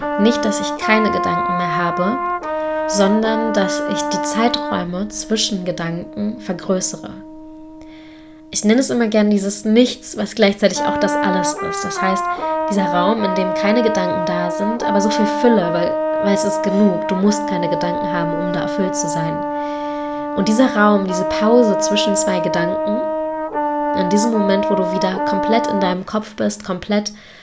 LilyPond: \new Staff \with { instrumentName = "trombone" } { \time 4/4 \tempo 4 = 74 d'4 f'2 dis'4 | d'2 dis'2~ | dis'1~ | dis'4~ dis'16 d'4 g'8 f'8 dis'8 d'16~ |
d'16 dis'2 d'4 dis'8.~ | dis'4~ dis'16 d'2~ d'8.~ | d'2 dis'2~ | dis'4 d'4 dis'4 d'4 | }